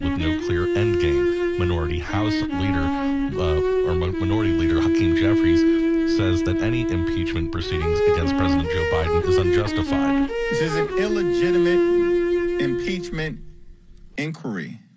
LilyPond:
\new Staff \with { instrumentName = "viola" } { \time 4/4 \tempo 4 = 146 cis'8 dis'8 f'2.~ | f'4 dis'4 cis'2 | fis'2 e'2~ | e'1~ |
e'2~ e'8 fis'8 gis'4 | cis'4 ais'4 gis'8 fis'8 f'8 dis'8 | cis'4 ais'4 gis'8 fis'8 f'4~ | f'1 | }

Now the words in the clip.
with no clear endgame. Minority House leader uh, or Minority Leader Hakeem Jeffries says that any impeachment proceedings against President Joe Biden is unjustified. This is an illegitimate impeachment inquiry.